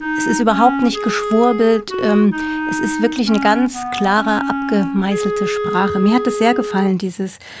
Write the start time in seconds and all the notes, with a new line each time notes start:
0.00 D#4
0.46 C#4
0.91 G#4
1.87 F#4
2.28 D#4
3.23 C#4
3.70 B3
4.15 C#4
5.07 G#4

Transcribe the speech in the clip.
es ist überhaupt nicht geschwurbelt. Ähm, es ist wirklich eine ganz klare, abgemeißelte Sprache. Mir hat es sehr gefallen, dieses,